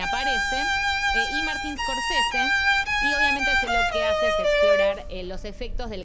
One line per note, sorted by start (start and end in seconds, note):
0.00 1.76 G5
1.77 2.31 A#5
2.31 2.85 G5
2.85 3.38 G#5
3.38 3.65 G5
3.66 3.91 F5
3.91 4.43 D#5
4.43 4.97 D5